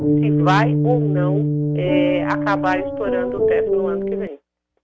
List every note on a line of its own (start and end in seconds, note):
0.00 1.84 D3
1.87 2.74 D4
2.74 3.04 C#4
3.05 3.36 B3
3.38 3.66 A3
3.66 4.27 G3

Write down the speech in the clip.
se vai ou não é, acabar estourando o teto no ano que vem.